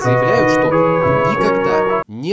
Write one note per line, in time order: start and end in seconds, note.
0.00 0.36 B2
0.00 0.67 F#4
0.00 1.36 B4
0.00 0.70 D#5
0.36 0.69 D#3
0.69 1.02 E3
0.69 1.02 G#4
0.69 2.03 C#5
1.02 1.38 C#3
1.02 1.35 E4
1.36 2.03 F#3
1.36 1.68 C#4
1.36 2.02 A#4
1.68 1.85 D#4
1.88 2.03 E4